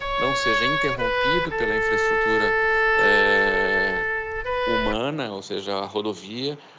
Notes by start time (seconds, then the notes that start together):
0.00 C#5
0.97 B4
1.50 A4
4.44 B4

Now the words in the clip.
não seja interrompido pela infraestrutura é, humana, ou seja, a rodovia,